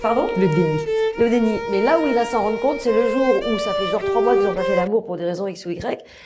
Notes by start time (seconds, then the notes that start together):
0.00 A#4
0.86 A4
1.13 A#4
2.85 C5
3.41 D5
4.00 G4
4.57 C5